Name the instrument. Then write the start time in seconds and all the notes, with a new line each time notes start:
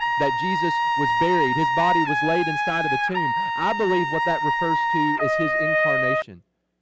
trumpet
0.00 A#5
2.06 G#5
3.14 A#5
5.19 D#5